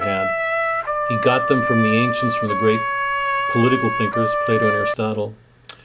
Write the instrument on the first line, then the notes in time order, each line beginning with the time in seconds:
trumpet
0.00 E5
0.86 D5
2.47 C#5
4.12 D5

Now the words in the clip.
had. He got them from the ancients, from the great political thinkers, Plato and Aristotle,